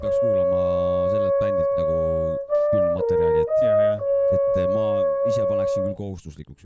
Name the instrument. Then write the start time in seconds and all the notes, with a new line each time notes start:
horn
0.00 C#5
2.48 D5
2.99 A#4
3.47 D#5
3.98 C#5